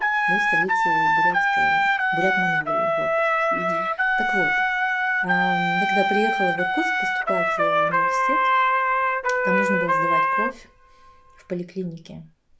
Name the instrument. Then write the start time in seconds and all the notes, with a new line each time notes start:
trumpet
0.00 G#5
0.67 A5
1.33 G5
1.98 F#5
2.65 E5
3.97 F#5
5.27 G5
6.58 F#5
7.26 E5
7.57 D5
7.92 C5
9.23 B4
9.88 C5